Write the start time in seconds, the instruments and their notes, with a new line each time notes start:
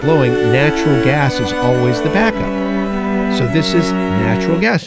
0.00 cello D4, viola F#4, violin A4 F#5
0.59 cello C#4, viola E4
1.17 cello B3, viola D4, violin B4
1.75 cello A3
2.32 cello G3, viola C#4, violin E5
2.91 viola B3
3.47 cello F#3, viola C#4, violin A#4